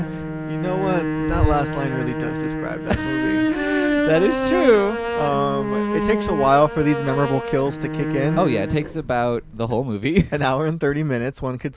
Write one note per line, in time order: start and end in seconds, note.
0.00 2.94 D#3
2.95 3.53 D#4
3.55 4.13 D4
4.13 4.72 C4
4.74 5.31 A#3
5.31 6.47 G#3
6.47 7.65 A#3
7.66 8.83 D#3